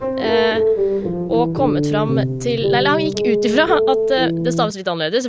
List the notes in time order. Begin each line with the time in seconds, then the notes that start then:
0.00 C4
0.27 A#3
0.54 A3
0.76 G3
1.04 F3
1.29 E3
1.57 D3
2.07 C3
2.62 G3
3.13 G#3
3.66 A3
4.16 E3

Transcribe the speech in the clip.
Eh, og kommet fram til Nei, han gikk ut ifra at eh, det staves litt annerledes,